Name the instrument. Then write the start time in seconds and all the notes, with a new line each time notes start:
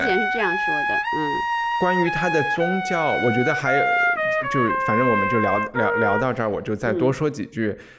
trumpet
0.00 F#5
0.38 G#5
1.04 A#5
2.05 G#5
2.59 F#5
3.64 F5
4.16 D#5
4.43 C#5
4.68 C5
5.74 A#4